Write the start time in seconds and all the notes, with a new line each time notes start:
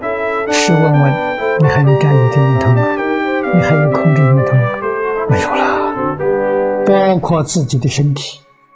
0.00 C#4 E4 A4 E5
0.45 D4 F#5
0.92 B3 B4 G5
1.37 A3 E4 C5
1.61 F#4 A5
1.83 G3 G4 D5 A#5
2.07 A3 C5
2.29 A#3 D5
2.53 C4 E5
2.75 D4 D5 A5
2.97 D#4 A#4 G5
3.24 C5
3.42 B3 D5 F5
3.89 C4 E5
4.13 C5
4.36 G3 D5
4.57 B4
4.81 A3 A4 C5
5.03 F#4
5.15 E4
5.27 B3 D4 B4
5.49 C4 G4
5.73 D4 A4
5.93 D3 C4 F#4
6.18 G3 B3 D4 G4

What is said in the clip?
试问问，你还有占有的念头吗？你还有控制念头吗？没有了。包括自己的身体，